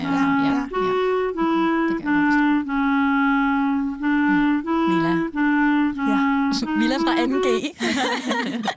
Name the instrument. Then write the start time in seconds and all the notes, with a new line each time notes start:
clarinet
0.00 C#4
0.70 F#4
1.34 E4
2.02 D4
2.64 C#4
3.99 D4
4.63 E4
5.33 D4
5.94 C#4
6.62 D#4
6.94 E4
7.29 F#4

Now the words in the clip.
ja, eller? ja, ja. ja. Okay, det kan jeg godt forstå. Ja. Mila. ja. Mila fra 2G.